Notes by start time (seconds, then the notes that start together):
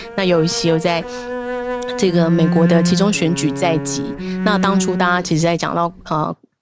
0.00 A#3
1.02 B3
2.06 F3
3.13 C#3
4.17 F#3